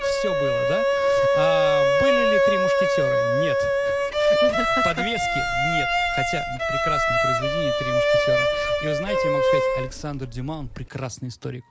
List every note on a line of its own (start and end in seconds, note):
0.00 4.11 C#5
4.12 4.52 D5
4.52 4.93 E5
4.96 6.59 F5
6.59 7.41 E5
7.41 9.05 D5
9.06 9.89 C5